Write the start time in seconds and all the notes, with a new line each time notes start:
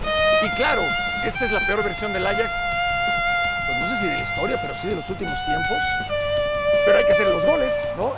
0.03 D#5
0.44 F5
1.34 G5
1.75 F5
5.22 F#5
6.09 D5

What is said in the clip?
Y claro, esta es la peor versión del Ajax, pues no sé si de la historia, pero sí de los últimos tiempos. pero hay que hacer los goles, ¿no?